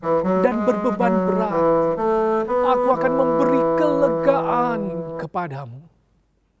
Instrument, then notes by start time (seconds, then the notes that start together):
bassoon
0.02 E3
0.23 F#3
0.49 G#3
0.98 F#3
1.49 E3
1.96 A3
2.46 B3
2.92 E3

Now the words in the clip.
dan berbeban berat, aku akan memberi kelegaan kepadamu.